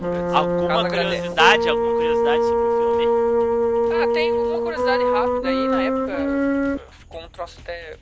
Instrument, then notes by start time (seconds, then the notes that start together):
bassoon
0.00 F3
1.37 A#3
4.73 B3
5.41 C4
6.11 C#4